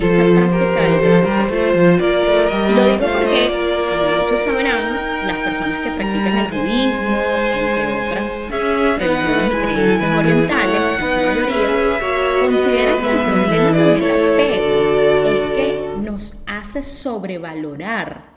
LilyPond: <<
  \new Staff \with { instrumentName = "violin" } { \time 4/4 \tempo 4 = 120 c''1 | d''4 dis''4 f''8 dis''8 d''4~ | d''4 g''2. | ais''4 gis''2.~ |
gis''4 e''4 fis''4 gis''4~ | gis''4 fis''2 e''4~ | e''4 dis''4 e''4. d''8 | cis''4 d''2. | }
  \new Staff \with { instrumentName = "violin" } { \time 4/4 a'4 ais'4 a'8 ais'8 c''4 | ais'2 c''4 ais'4~ | ais'1~ | ais'4 c''2.~ |
c''4 gis'4 b'4. a'8 | b'8 gis'8 cis''4 b'2 | cis''4 b'2 a'8 gis'8 | a'1 | }
  \new Staff \with { instrumentName = "viola" } { \time 4/4 f'4 g'2 f'4~ | f'4 g'4 f'2~ | f'4 dis'2.~ | dis'1~ |
dis'4 cis'4 dis'4 e'4~ | e'2 dis'4 gis'4 | fis'2 b4 e'4~ | e'4 fis'2. | }
  \new Staff \with { instrumentName = "cello" } { \time 4/4 f4. e8 f8 g8 a8 f8 | ais8 a8 g4 a4 ais4~ | ais4 dis'2. | g4 gis2.~ |
gis4 cis'4 b8 a8 gis8 fis8 | e4 a4 b4 cis'4 | ais4 b8 a8 gis8 fis8 e4 | a4 d2. | }
>>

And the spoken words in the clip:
esa práctica del desapego. Y lo digo porque, como muchos sabrán, las personas que practican el budismo, entre otras religiones y creencias orientales, en su mayoría, consideran que el problema con el apego es que nos hace sobrevalorar